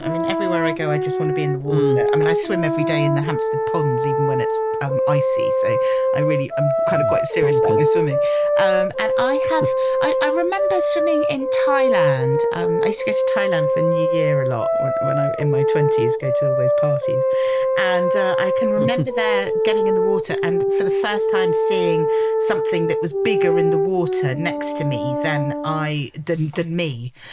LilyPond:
\new Staff \with { instrumentName = "horn" } { \time 4/4 \tempo 4 = 74 e'4 fis'4 gis'4 e'4 | a'2 c''2 | e''4 a'4 d''4 c''4~ | c''4 d''4 c''4 ais'8 a'8 |
c''2 e''4 a'4 | d''4 c''2~ c''8 b'8 | a'4 g'4 a'2~ | a'8 g'4 fis'8 d'2 | }